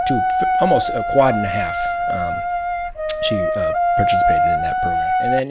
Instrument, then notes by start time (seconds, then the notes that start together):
flute
0.00 F#5
0.83 F5
2.94 D#5
3.73 F5
4.56 F#5